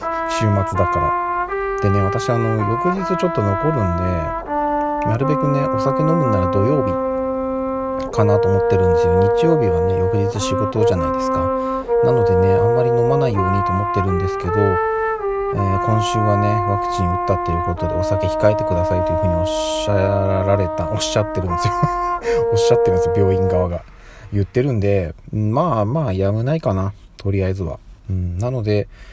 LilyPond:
\new Staff \with { instrumentName = "trombone" } { \time 4/4 \tempo 4 = 81 e'4 f'4 g'4. f'8 | e'2 d'4 c'4~ | c'2. ais4~ | ais2 c'8 ais16 c'4~ c'16 |
ais2 f'4 g'8 a'8~ | a'8 g'8 f'2. | dis'1~ | dis'4 f'4 ais2 | }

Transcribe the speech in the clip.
週末だから。でね、私あの、翌日ちょっと残るんで、なるべくね、お酒飲むんなら土曜日かなと思ってるんですよ。日曜日はね翌日仕事じゃないですか。なのでねあんまり飲まないようにと思ってるんですけど、えー、今週はねワクチン打ったっていうことでお酒控えてくださいというふうにおっしゃられたおっしゃってるんですよ。おっしゃってるんですよ病院側が。言ってるんでまあまあやむないかなとりあえずは、うん、なので